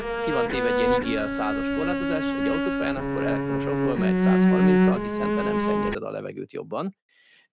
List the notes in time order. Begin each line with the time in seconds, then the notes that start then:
0.00 A#3
0.53 B3
1.02 C#4
2.97 C#3
3.97 F#3
4.94 G#3